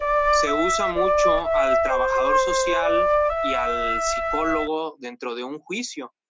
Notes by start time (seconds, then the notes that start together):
0.00 D5
0.46 E5
0.94 D5
1.43 E5
1.88 C5
2.82 D5
3.29 E5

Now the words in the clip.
se usa mucho al trabajador social y al psicólogo dentro de un juicio.